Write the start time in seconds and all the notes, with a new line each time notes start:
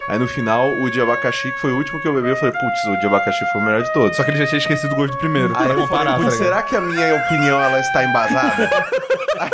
0.00 C#5
2.21 D#5
2.53 F5
3.78 D#5
5.07 C#5
6.95 F5
7.58 G5
8.21 G#5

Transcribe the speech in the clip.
Aí no final, o de abacaxi, que foi o último que eu bebi, eu falei, putz, o de abacaxi foi o melhor de todos. Só que ele já tinha esquecido o gosto do primeiro. Aí eu comparar, falei, tá será que a minha opinião, ela está embasada?